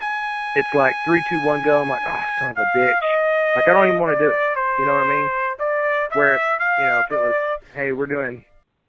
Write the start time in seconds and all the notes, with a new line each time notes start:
0.00 G#5
2.55 F5
3.01 D#5
4.06 D5
4.55 C5
5.59 D5
6.10 E5
6.58 F5
7.10 D5